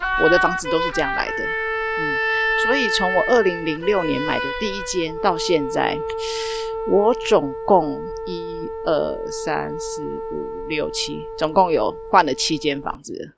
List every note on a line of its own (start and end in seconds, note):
0.00 0.61 F#4
0.64 0.92 B4
0.92 1.24 G4
1.26 3.78 A4
3.81 5.05 B4
5.05 12.95 A4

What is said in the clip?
我的房子都是这样来的。嗯，所以从我二零零六年买的第一间到现在。我总共一二三四五六七，总共有换了七间房子。